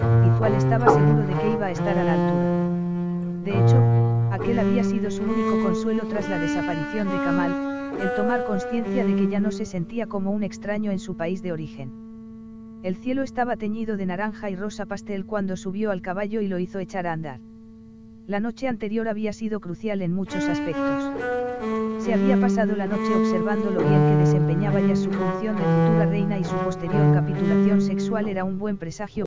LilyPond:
\new Staff \with { instrumentName = "double bass" } { \time 4/4 \tempo 4 = 68 ais,8 c8 d8 dis8 f2 | ais,4 g4 a4 d'4 | cis'4 b4 g4 a4~ | a1~ |
a1~ | a2. d'8 cis'8 | b8 a8 g4 a4 d4 | g8 fis8 e4 fis8 d8 g4 | }